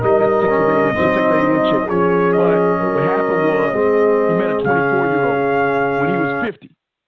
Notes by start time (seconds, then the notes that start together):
0.00 G3 D#4 A#4 D#5
0.49 C#4
0.94 F#3 C4 D#4
1.86 F3 C#4 G#4 C#5
2.32 D#5
2.79 F#3 A#4
3.71 G#3 C4 G#4
4.63 C#3 C#4 F5